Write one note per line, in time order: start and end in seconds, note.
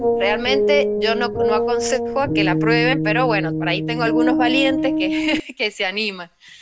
0.00 0.44 A#3
0.44 1.34 G#3
1.34 2.24 A#3
2.26 4.03 D#3
4.03 5.37 D#4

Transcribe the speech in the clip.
realmente yo no, no aconsejo a que la prueben, pero bueno, por ahí tengo algunos valientes que, que se animan.